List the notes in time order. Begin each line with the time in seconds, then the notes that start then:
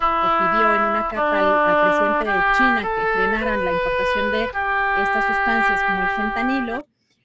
0.00 E4
1.15 D4
2.25 G4
2.82 A4
3.41 B4
4.53 G4